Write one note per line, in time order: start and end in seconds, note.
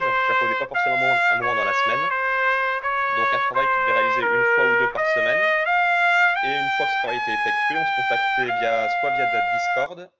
0.00 0.70 C5
0.74 1.41 F5
1.41 2.10 C#5
2.10 2.81 C5
2.82 3.53 C#5
3.54 4.21 C5
4.21 4.92 A#4
4.96 5.65 D#5
5.65 6.35 F5
6.35 7.06 G5
7.07 7.74 G#5
7.74 8.45 G5
8.47 9.86 F5